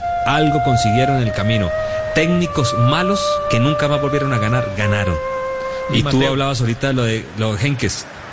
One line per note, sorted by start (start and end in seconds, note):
0.00 1.20 F5
1.22 2.41 D#5
2.41 4.79 D5
4.79 5.99 C5